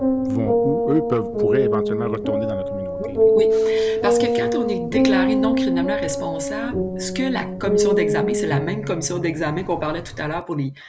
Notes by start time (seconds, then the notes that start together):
0.00 C4
0.46 A#3
1.33 G#3
2.24 C#4
3.15 A3
4.01 A#3
4.93 C4
5.81 C#4
6.72 F#3
7.64 G#3
8.49 C#3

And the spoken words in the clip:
vont où? Eux peuvent pourraient éventuellement retourner dans la communauté. Oui, parce que quand on est déclaré non criminellement responsable, ce que la commission d'examen, c'est la même commission d'examen qu'on parlait tout à l'heure pour les,